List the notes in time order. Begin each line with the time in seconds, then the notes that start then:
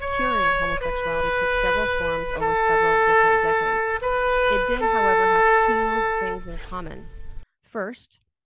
0.00 C#5
0.80 B4
2.40 A4
4.01 B4
4.80 A4